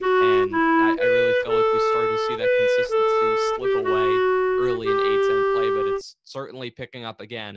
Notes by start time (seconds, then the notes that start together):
0.00 F#4
0.49 E4
0.97 B4
1.46 A4
2.40 B4
2.88 A4
3.61 G4
3.82 F#4
4.83 G4